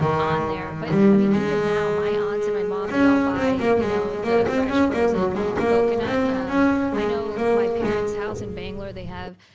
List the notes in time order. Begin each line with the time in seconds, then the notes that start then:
0.00 D#3
0.90 G3
1.32 G#3
2.90 C#4
3.36 C4
3.59 A#3
3.80 G#3
4.24 A#3
4.48 C4
4.69 C#4
4.93 A#3
5.14 F#3
5.34 G#3
5.58 A#3
6.06 C4
6.48 C#4
6.92 G#3
7.37 A#3
7.83 G#3